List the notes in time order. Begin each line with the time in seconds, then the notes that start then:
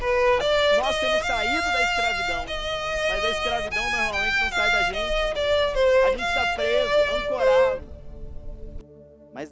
0.00 B4
0.40 D5
0.83 D#5
1.22 F5
2.47 D#5
3.71 G#5
4.12 G5
4.51 F5
4.93 D#5
5.35 D5
5.74 C5
6.18 F5
6.57 D5
7.38 C5